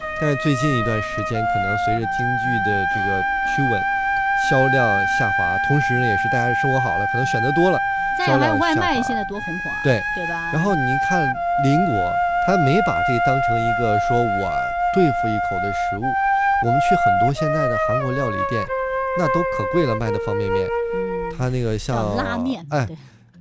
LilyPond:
\new Staff \with { instrumentName = "flute" } { \time 4/4 \tempo 4 = 90 dis''2 f''4 g''4~ | g''1~ | g''1~ | g''2 gis''2 |
g''4 f''2.~ | f''1 | g''4 f''4 dis''4 cis''4 | c''2 ais'2 | }